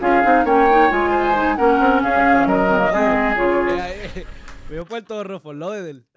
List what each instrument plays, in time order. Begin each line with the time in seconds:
0.00 bassoon C#4, clarinet F4, oboe G#4, flute F5
0.22 bassoon C4, clarinet D#4
0.44 bassoon A#3, clarinet C#4, oboe C#5, flute G5
0.70 clarinet D#4
0.89 bassoon G#3, clarinet F4, flute G#5
1.10 oboe C5
1.34 clarinet D#4
1.56 bassoon A#3, clarinet C#4, oboe A#4, flute F#5
1.79 bassoon C4
2.02 bassoon C#4, oboe G#4, flute F5
2.46 bassoon F#3, oboe A#4, flute D#5
2.69 clarinet C4
2.77 clarinet A#3
2.92 bassoon G#3, clarinet C4, oboe G#4
3.35 bassoon C#3, clarinet F4, flute C#5